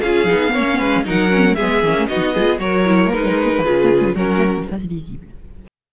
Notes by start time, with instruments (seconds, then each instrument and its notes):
0.00 cello C#4, viola F4, violin G#4 F5
0.26 cello B3, viola D#4
0.52 cello A#3, viola C#4, violin C#5
0.77 cello G#3, violin B4
1.04 cello F#3, viola D#4, violin A#4 F#5
1.29 viola C#4
1.54 cello G#3, viola B3, violin G#4 E5
1.83 cello A#3, viola C#4
2.07 cello B3, viola D#4, violin F#4 D#5
2.34 viola F4, violin G#4
2.58 cello F#3, viola F#4, violin A#4 C#5
2.85 viola E4
3.11 cello G#3, viola D#4, violin B4
3.63 cello C#3, viola F4, violin G#4
4.15 cello F#3, viola C#4, violin F#4 A#4